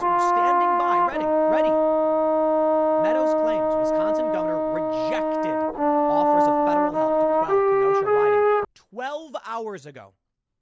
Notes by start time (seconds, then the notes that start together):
0.00 F4
1.12 D#4
5.77 D4
6.92 D#4
7.48 G4
8.05 G#4